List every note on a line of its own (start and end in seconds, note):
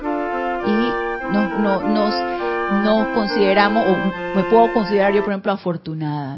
0.00 0.29 D4
0.00 1.20 F4
0.00 0.58 A4
0.00 0.61 F5
0.30 0.60 C4
0.58 1.19 A#3
0.58 1.17 D5
0.58 1.79 G5
1.19 1.49 C4
1.19 1.79 E4
1.19 1.48 C5
1.49 1.78 A3
1.49 1.78 A#4
1.78 2.06 D4
1.78 2.95 F4
1.78 2.36 A4
1.78 2.38 F5
2.06 2.36 C4
2.38 2.67 A#3
2.38 2.95 D5
2.38 4.10 G5
2.67 2.94 G3
2.94 3.24 C4
2.94 3.25 E4
2.94 5.30 C5
3.25 3.54 A#3
3.25 3.52 D4
3.52 3.84 A3
3.52 4.11 E4
3.84 4.12 G3
4.10 4.71 F3
4.10 5.01 F4
4.10 5.28 A5
4.71 5.00 F4
5.01 5.30 E4
5.01 5.30 G4